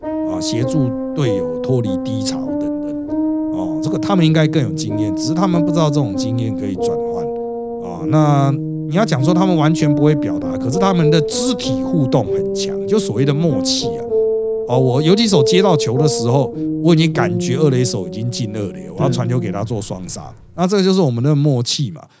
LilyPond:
\new Staff \with { instrumentName = "tuba" } { \time 4/4 \tempo 4 = 98 dis'4 c'4 b4 c'4 | d'4 dis'2 dis4 | dis'4 d'4 c'4 ais4~ | ais4 dis2 dis'4 |
d'4 c'8 ais8 a8 b8 c'4 | g2 c'8 ais8 a4 | ais4 a4 ais4 dis4 | f4 fis2 f4 | }